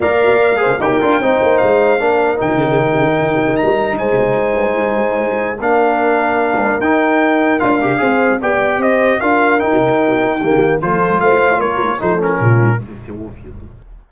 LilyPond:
<<
  \new Staff \with { instrumentName = "trumpet" } { \time 4/4 \tempo 4 = 150 f''2 g''2 | f''2 g''2~ | g''4 ais''4 gis''2~ | gis''2 f''2~ |
f''4 g''2 f''4~ | f''4 g''4 dis''4 f''4 | g''2. c''4 | f''4 cis''4 c''8 ais'4. | }
  \new Staff \with { instrumentName = "horn" } { \time 4/4 d''4. c''8 ais'4 c''4~ | c''4 ais'2.~ | ais'2 c''2~ | c''2 ais'2~ |
ais'1 | c''4 d''4 c''4 ais'4~ | ais'2 g'4 a'4 | c''4 ais'4 a'4 f'4 | }
  \new Staff \with { instrumentName = "trombone" } { \time 4/4 ais'4. gis'8 g'8 f'8 dis'4~ | dis'4 d'4 dis'2~ | dis'1~ | dis'2 d'2~ |
d'4 dis'2 f'8 g'8 | gis'4 g'2 f'4 | dis'2 ais4 f'4~ | f'2 dis'8 cis'4. | }
  \new Staff \with { instrumentName = "tuba" } { \time 4/4 ais2 dis'8 d'8 c'8 ais8 | gis4 ais4 dis2 | dis'4 g4 gis2~ | gis2 ais2~ |
ais4 dis'2 d'4 | c'4 b4 c'4 d'4 | dis'2 dis4 f4 | a4 ais4 f4 ais,4 | }
>>